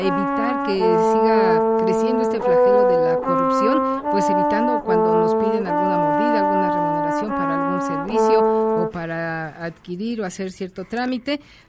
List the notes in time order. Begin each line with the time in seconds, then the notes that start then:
0.00 C#4
0.77 A3
2.41 B3
3.24 C4
4.02 D4
4.84 A3
5.65 D4
7.26 C#4
8.10 A3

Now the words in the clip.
evitar que siga creciendo este flagelo de la corrupción, pues evitando cuando nos piden alguna mordida, alguna remuneración para algún servicio o para adquirir o hacer cierto trámite,